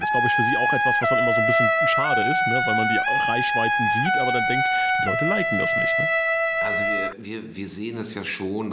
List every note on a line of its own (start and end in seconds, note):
0.00 1.02 G#5
1.02 2.03 E5
2.03 3.04 F#5
3.04 4.05 G#5
4.05 5.06 F#5
5.06 7.10 E5